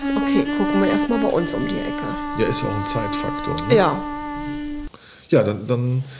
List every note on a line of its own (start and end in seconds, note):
0.00 0.44 C#4
0.45 1.08 D4
1.08 1.31 C#4
1.37 4.87 D4